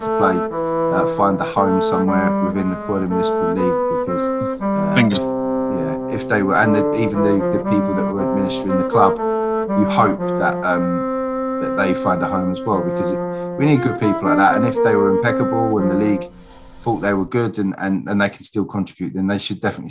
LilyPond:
\new Staff \with { instrumentName = "bassoon" } { \time 4/4 \tempo 4 = 118 a4 e2 a4 | g4 gis4 a4 b4 | c'4 g4 c2~ | c4 d4 e8 f8 g4 |
c4 c'8 ais8 a4 g4 | f4 c'2.~ | c'4 f2 f'8 e'8 | d'8 c'8 ais4 c'4 f4 | }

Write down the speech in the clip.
to play uh, find a home somewhere within the Croydon Municipal League because uh, if, yeah, if they were and the, even the the people that were administering the club, you hope that um, that they find a home as well because it, we need good people like that. And if they were impeccable and the league thought they were good and, and, and they can still contribute, then they should definitely